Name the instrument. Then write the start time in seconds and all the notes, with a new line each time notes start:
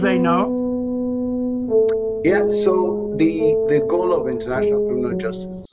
tuba
0.00 B3
1.68 A3
2.25 G#3
3.38 A3
4.54 G#3
5.08 F#3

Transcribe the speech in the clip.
they know? Yeah, so the the goal of international criminal justice is